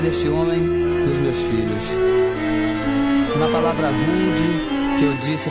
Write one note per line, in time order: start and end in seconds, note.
0.00 1.86 F4
1.87 2.34 F#4
2.35 2.82 D#4
2.83 3.27 C#4
3.27 3.74 A#3
3.76 4.68 D#4
4.68 5.15 C#4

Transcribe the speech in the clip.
neste homem dos meus filhos. Na palavra rude que eu disse